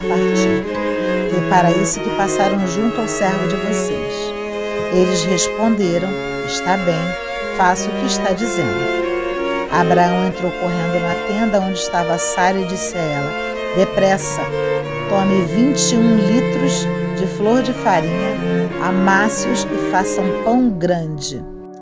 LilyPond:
<<
  \new Staff \with { instrumentName = "violin" } { \time 4/4 \tempo 4 = 93 cis''4 c''4 cis''4 dis''4 | e''2 dis''2~ | dis''4 f''2. | dis''4 f''4 cis''4 dis''4 |
f''2 d''4. dis''8 | f''4 dis''4 cis''8 c''8 cis''4 | c''2. dis''4~ | dis''4 cis''2 c''4 | }
  \new Staff \with { instrumentName = "violin" } { \time 4/4 a'4 gis'2 ais'8 c''8 | cis''2. c''4~ | c''4 cis''2.~ | cis''4 c''4. ais'8 a'8 ais'8 |
c''2 ais'2 | c''2 ais'8 a'8 ais'4 | a'2.~ a'8 ais'8 | c''8 a'8 f'4 ais'8 g'8 gis'4 | }
  \new Staff \with { instrumentName = "viola" } { \time 4/4 fis'8 e'8 dis'4 e'4 fis'4 | gis'1~ | gis'2. ais'4~ | ais'4 f'2 fis'4 |
f'1~ | f'1~ | f'2. dis'8 cis'8 | c'4 cis'4 dis'2 | }
  \new Staff \with { instrumentName = "cello" } { \time 4/4 fis4 gis8 fis8 e4 dis4 | cis8 dis8 e8 fis8 gis2~ | gis4 cis4 cis'8 c'8 ais8 gis8 | g4 a4 ais8 cis'8 c'8 ais8 |
a2 ais2 | a2 ais4 ais,4 | f2. c'8 ais8 | a8 f8 ais8 gis8 g8 dis8 gis4 | }
>>